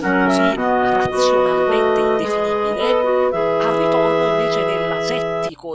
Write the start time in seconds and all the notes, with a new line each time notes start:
0.00 F#3 C#4 A#4 F#5
0.27 E5
0.53 B2 B3 F#4 D#5
1.09 B3 F#4 B4
1.66 A3
2.21 G#3 G#4
2.77 B3 A4
3.03 F#4
3.31 E3 G#4 E5